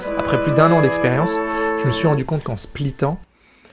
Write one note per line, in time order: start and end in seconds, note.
0.00 0.58 G#3
0.00 2.24 E4
0.00 0.55 B4
0.00 1.11 D5
0.55 1.11 E3
0.55 1.10 G#4
1.11 2.20 A3
1.11 2.21 A4
1.11 2.20 C#5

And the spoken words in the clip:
Après plus d'un an d'expérience, je me suis rendu compte qu'en splittant,